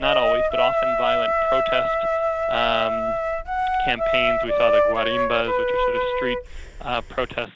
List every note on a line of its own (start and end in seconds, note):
0.00 0.49 D#5
0.49 3.45 E5
3.45 3.94 F#5
3.97 4.47 E5
4.47 4.94 D5
4.94 5.44 C#5
5.46 6.45 B4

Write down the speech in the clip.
not always, but often violent protest um, campaigns. We saw the guarimbas, which are sort of street uh, protests